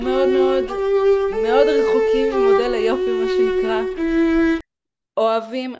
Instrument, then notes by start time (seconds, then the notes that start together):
viola
0.01 F#4
0.68 G4
1.32 A4
2.31 G4
2.63 F#4
3.97 E4